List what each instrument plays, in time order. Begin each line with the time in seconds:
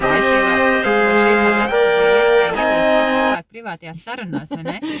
0.00 cello C4, trombone G4, clarinet C5, trumpet D#5
0.83 cello G#3, trombone G#4, trumpet F5
1.67 cello A#3, trombone A#4, clarinet D5, trumpet G5
2.53 cello C4, trombone D#4, clarinet D#5, trumpet G#5